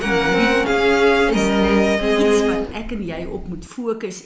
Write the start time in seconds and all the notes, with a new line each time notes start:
0.00 A#3 C#4 A#4 F#5
0.32 C4
0.65 C#4 G#4 F5
1.32 G3 A#4 D#5
1.97 G#3 C4 G#4